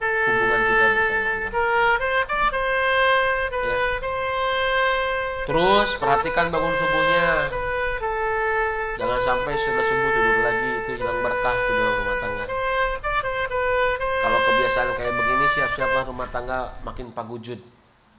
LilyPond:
\new Staff \with { instrumentName = "oboe" } { \time 4/4 \tempo 4 = 120 a'2. ais'4 | c''8 d''8 c''2 b'4 | c''2. b'4 | a'8 b'8 c''2 b'4 |
a'2 b'4 a'4~ | a'2 b'2~ | b'4 c''4 d''8 c''8 b'4 | c''2 d''4. c''8 | }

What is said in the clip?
hubungan kita bersama Allah. Ya. Terus perhatikan bangun subuhnya. Jangan sampai sudah subuh tidur lagi itu hilang berkah tuh dalam rumah tangga. Kalau kebiasaan kayak begini siap-siaplah rumah tangga makin pagujud.